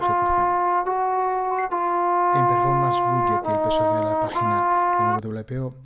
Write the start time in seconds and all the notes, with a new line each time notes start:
0.00 F4
0.85 F#4
1.70 F4
3.43 D#4
4.34 F4